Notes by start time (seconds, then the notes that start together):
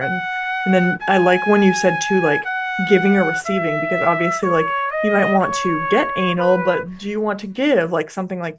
0.00 F#5
0.99 G#5
2.44 F#5
3.44 E5
4.42 C#5
4.91 D#5
5.41 C#5
6.38 B4